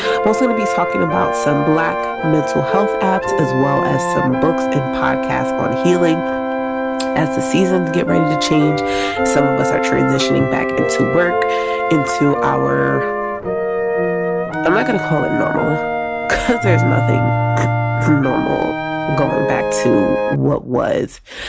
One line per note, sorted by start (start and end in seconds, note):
0.00 1.07 A3
0.00 2.17 F4
0.00 1.07 C5
0.00 1.09 F5
1.07 2.67 A#3
1.07 2.14 D5
1.07 3.21 G5
2.15 3.22 E4
2.15 8.57 C5
2.67 3.21 A3
3.21 3.75 G3
3.21 4.29 F4
3.21 4.29 A5
3.75 4.28 F3
4.29 8.04 C4
4.29 8.06 E4
4.29 8.06 G5
8.04 9.11 D4
8.04 8.59 F4
8.04 10.19 F5
8.57 9.12 G4
8.57 9.10 B4
9.14 10.75 C4
9.14 10.18 A4
9.14 12.30 C5
10.18 11.25 G4
10.18 11.24 E5
10.75 11.28 A#3
11.24 12.33 A3
11.24 13.41 F4
11.24 12.31 F5
12.30 12.86 A#3
12.30 19.26 A#4
12.30 13.41 D5
12.86 13.40 G#3
13.41 13.95 F#3
13.41 14.48 A#3
13.41 14.51 D#5
13.95 14.48 F3
14.48 15.53 D#3
14.48 16.62 D#4
14.48 15.57 F#5
15.53 16.60 A#3
15.53 18.22 F5
16.61 18.22 A#2
16.61 18.23 D4
18.22 19.30 D#3
18.22 20.36 D#4
18.22 19.28 G5
19.28 20.36 G#3
19.28 20.35 C5
19.28 20.35 G#5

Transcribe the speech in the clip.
I'm also going to be talking about some Black mental health apps as well as some books and podcasts on healing as the seasons get ready to change, some of us are transitioning back into work, into our, I'm not going to call it normal because there's nothing normal going back to what was